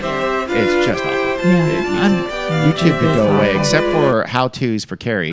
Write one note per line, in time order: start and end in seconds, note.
0.00 0.48 C4
0.00 0.46 G4
0.00 0.46 C5
0.00 0.47 E5
0.47 0.93 D4
0.47 0.92 F4
0.47 0.93 B4
0.47 0.93 F5
0.92 1.39 E4
0.92 1.37 G4
0.92 1.83 C5
0.92 1.37 G5
1.37 1.62 F4
1.37 2.32 F4
1.37 2.29 A5
1.62 1.85 E4
1.83 2.04 D4
1.83 2.98 D5
2.04 2.27 C4
2.29 2.75 B3
2.29 3.69 G4
2.29 2.50 G5
2.50 2.73 F5
2.76 3.21 C4
2.76 3.21 E5
3.02 3.20 C5
3.20 3.67 G3
3.20 4.12 B4
3.20 4.13 D5
3.68 4.13 G#3
3.68 4.13 F4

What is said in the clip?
Yeah. it's just awful. Yeah, it needs I'm- to go. YouTube, YouTube could is go away awful. except for how tos for Carrie.